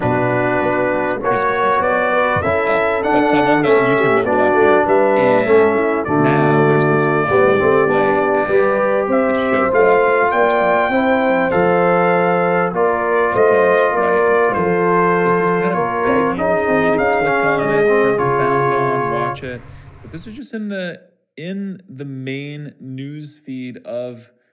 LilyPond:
<<
  \new Staff \with { instrumentName = "trumpet" } { \time 4/4 \tempo 4 = 99 b'2 cis''4 d''4 | e''4 fis''4 e''4 d''4 | e''2 d''2~ | d''2. e''4 |
f''4 g''2 f''4~ | f''4 d''4 dis''4 d''4 | c''2 cis''4 dis''4 | f''4 dis''4 cis''2 | }
  \new Staff \with { instrumentName = "horn" } { \time 4/4 fis'2 cis''4. b'8 | a'2~ a'8 g'8 fis'4 | b'4 a'8 e'8 fis'2 | g'2 b'4 c''4~ |
c''4 d''4 c''2~ | c''4 ais'4 c''4 ais'4 | a'2 ais'4 gis'4~ | gis'1 | }
  \new Staff \with { instrumentName = "trombone" } { \time 4/4 d'2 fis'2 | e'4 d'4 cis'4 d'4~ | d'4 cis'4 a2 | b8 c'8 d'4 g'2 |
f'2 e'4 a'4~ | a'4 f'2.~ | f'2. dis'4~ | dis'8 cis'4 c'8 f'2 | }
  \new Staff \with { instrumentName = "tuba" } { \time 4/4 b,4 b4 ais4 b4 | cis'4 d'4 a4 b8 a8 | g4 a4 d2 | g8 a8 b4 g4 c'4 |
a4 ais4 c'4 f4~ | f4 ais4 a4 ais4 | f2 ais8 c'8 cis'8 c'8 | cis'4 gis4 cis2 | }
>>